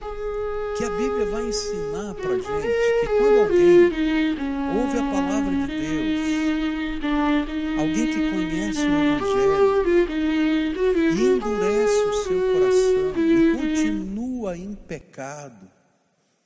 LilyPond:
\new Staff \with { instrumentName = "viola" } { \time 4/4 \tempo 4 = 137 gis'1~ | gis'4 fis'8 gis'8 ais'4 gis'4 | f'4 dis'4 cis'2~ | cis'4 dis'2. |
d'4 dis'2. | d'4 g'4. f'8 dis'4~ | dis'8 fis'8 e'8 fis'8 gis'2 | fis'2 e'4 dis'4 | }